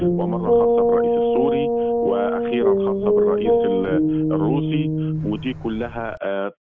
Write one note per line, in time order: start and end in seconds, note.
0.00 0.43 F3
0.45 2.61 A#3
2.61 3.01 G3
3.01 3.44 G#3
3.45 3.88 A#3
3.88 5.17 D#3